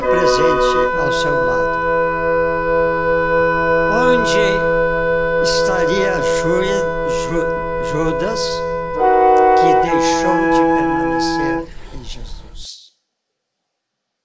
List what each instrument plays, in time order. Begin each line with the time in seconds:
0.00 bassoon B3, clarinet F#4, oboe B4, flute D#5
0.87 bassoon E3, clarinet G#4, flute E5
8.94 bassoon D#3, clarinet F#4, flute F#5
9.85 bassoon E3, clarinet E4, flute G#5